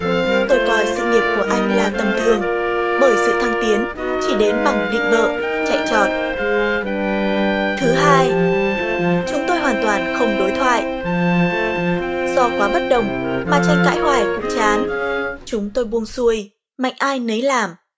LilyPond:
<<
  \new Staff \with { instrumentName = "oboe" } { \time 4/4 \tempo 4 = 125 f''4 c''4 d''4 dis''8 g''8 | f''8 dis''8 d''2.~ | d''16 dis''4 f''2 g''8.~ | g''4~ g''16 f''4 g''4.~ g''16~ |
g''4~ g''16 a''2 g''8.~ | g''2. a''4~ | a''4 g''2. | f''4 cis''4 dis''4 f''4 | }
  \new Staff \with { instrumentName = "clarinet" } { \time 4/4 a'8 ais'8 c''4 ais'2 | c''4 ais'2.~ | ais'16 fis'4 b'4 ais'4.~ ais'16~ | ais'16 c''2 b'4.~ b'16~ |
b'16 c''2.~ c''8.~ | c''1~ | c''2.~ c''8 ais'8 | a'4 ais'4 gis'2 | }
  \new Staff \with { instrumentName = "horn" } { \time 4/4 c'4 f'2 dis'8 d'8 | c'8 f'2.~ f'8~ | f'16 dis'2 d'4 dis'8.~ | dis'4~ dis'16 gis'4 d'4.~ d'16~ |
d'16 g'2 f'4 e'8.~ | e'2. f'4~ | f'2. e'4 | f'2 dis'4 cis'4 | }
  \new Staff \with { instrumentName = "cello" } { \time 4/4 f8 g8 a4 ais8 a8 g4 | a4 ais2.~ | ais16 b8 ais8 gis4 ais4 dis'8 d'16~ | d'16 c'8 ais8 gis4 g4.~ g16~ |
g16 e4 f8 g8 a8 f8 c'8.~ | c'2. f4 | a8 f8 c'2 c4 | f4 ais4 c'4 cis'4 | }
>>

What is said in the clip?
Tôi coi sự nghiệp của anh là tầm thường, bởi sự thăng tiến chỉ đến bằng định bợ, chạy trọt. Thứ hai, chúng tôi hoàn toàn không đối thoại. Do quá bất đồng mà tranh cãi hoài cũng chán. Chúng tôi buông xuôi, mạnh ai nấy làm,